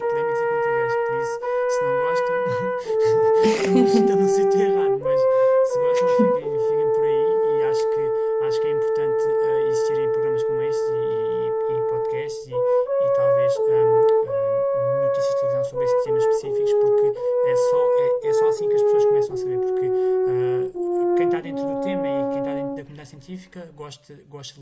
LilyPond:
\new Staff \with { instrumentName = "horn" } { \time 4/4 \tempo 4 = 84 ais'2 b'2 | a'4 g'2 c''4 | b'4 a'2.~ | a'1~ |
a'4. b'8 cis''4 a'4 | cis''2 b'8 a'8 gis'4 | b'4. a'8 gis'4 fis'4~ | fis'4 f'4 cis'2 | }